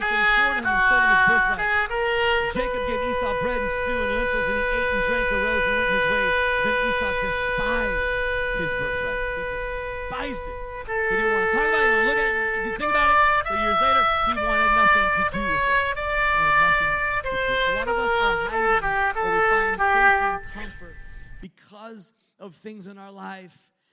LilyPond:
\new Staff \with { instrumentName = "oboe" } { \time 4/4 \tempo 4 = 94 gis'4 fis'4. gis'8 ais'4 | b'1~ | b'1~ | b'1~ |
b'4 a'2. | d''4 e''4. d''4. | cis''4 d''2 c''4 | ais'4 a'8 g'8 a'4 g'4 | }